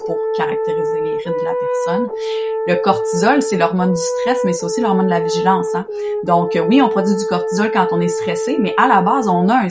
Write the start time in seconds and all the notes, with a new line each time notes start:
0.00 A4
1.24 B4
2.09 A4
3.78 B4
4.59 A4
5.85 G#4
6.25 A4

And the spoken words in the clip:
pour caractériser les rythmes de la personne. Le cortisol, c'est l'hormone du stress, mais c'est aussi l'hormone de la vigilance. Hein? Donc, oui, on produit du cortisol quand on est stressé, mais à la base, on a un